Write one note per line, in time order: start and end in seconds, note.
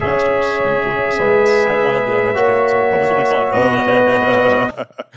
0.00 1.19 C#4
0.00 2.34 G#4
0.00 1.18 C#5
0.00 3.52 E5
1.18 2.35 G#3
1.18 2.35 B4
2.34 3.52 A#3
2.34 4.69 F#4
2.34 3.51 C#5
3.51 4.71 B3
3.51 4.69 B4
3.51 4.70 D#5